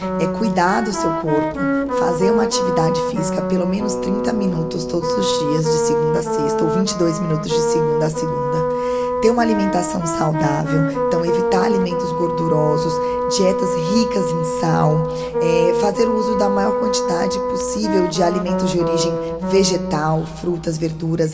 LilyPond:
\new Staff \with { instrumentName = "bassoon" } { \time 4/4 \tempo 4 = 96 fis4 fis'8 e'8 dis'8 cis'8 b8 ais8 | b4 fis4 b,2 | b4 ais4 a4 gis4 | ais4 b2 dis'4 |
e'8 dis'8 cis'8 b8 ais4 b4~ | b1~ | b8 ais4 b2~ b8~ | b8 dis'8 gis8 fis8 e4 fis4 | }